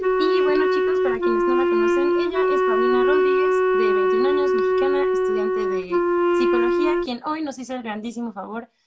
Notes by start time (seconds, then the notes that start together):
0.00 F#4
1.18 F4
2.31 F#4
5.89 F4